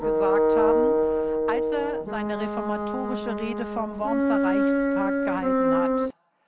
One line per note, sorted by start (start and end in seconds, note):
0.00 2.05 D#3
2.05 4.03 G#3
4.03 5.39 C#4
5.40 6.09 C4